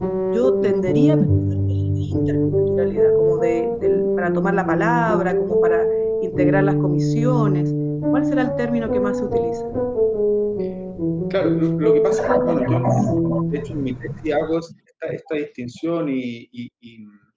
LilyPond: \new Staff \with { instrumentName = "tuba" } { \time 4/4 \tempo 4 = 142 fis4 g4 d4 g,4~ | g,4 d4 g4 a4 | ais4 g4 f4 e4 | f8 g8 a2 d4~ |
d2. d'4 | cis'4 b4 ais4 b8 a8 | gis4 fis4 e8 fis8 e4 | a4 b4 b,4 e4 | }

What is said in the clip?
Yo mm. tendería a pensar que es de interculturalidad, como de, para tomar la palabra, como para integrar las comisiones. ¿Cuál será el término que más se utiliza? Claro, lo que pasa es que, bueno, yo de hecho en mi tesis hago esta, esta distinción y, y,